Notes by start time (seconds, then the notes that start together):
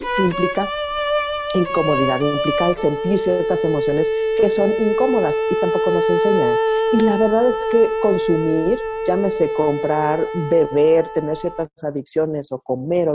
0.02 B4
0.31 C#5
0.55 D5
1.65 C#5
2.20 D5
2.76 A4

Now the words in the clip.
implica incomodidad, implica sentir ciertas emociones que son incómodas y tampoco nos enseñan. Y la verdad es que consumir, llámese comprar, beber, tener ciertas adicciones o comer o